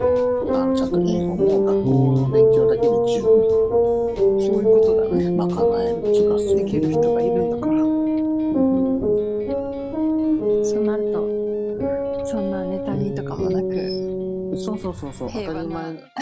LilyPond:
\new Staff \with { instrumentName = "tuba" } { \time 4/4 \tempo 4 = 130 b4 c'4 f4 g4 | c4 a4 ais4 a4 | ais4 g4 a4 f4 | ais4 gis4 g8 dis8 ais4~ |
ais8 dis'2 c'4 gis8~ | gis8 cis'4 dis'4 gis4.~ | gis4. cis'2~ cis'8 | cis4 fis2. | }